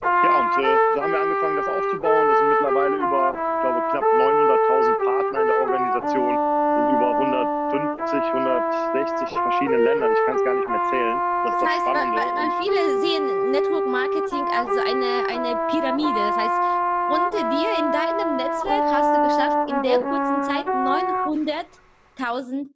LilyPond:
\new Staff \with { instrumentName = "trombone" } { \time 4/4 \tempo 4 = 90 f'4 a'8 g'4. a'4 | g'8 f'8 e'4 a'4. g'8 | a'8 fis'8 d'2. | e'2 f'8 ais'8 a'8 g'8 |
f'2. g'4~ | g'4. f'8 g'4 e'4 | f'2 e'2 | d'4. cis'16 b16 cis'4 fis'4 | }